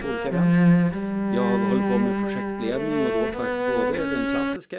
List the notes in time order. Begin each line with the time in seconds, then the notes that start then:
0.00 A#3
0.31 F3
0.91 G3
2.72 A3
3.33 B3
3.96 C#4